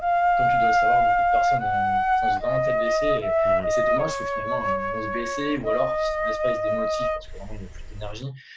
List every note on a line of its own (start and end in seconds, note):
0.00 1.59 F5
1.59 2.39 F#5
2.39 3.20 D#5
3.21 3.61 E5
3.61 3.98 D#5
3.98 5.58 C#5
5.63 7.23 D#5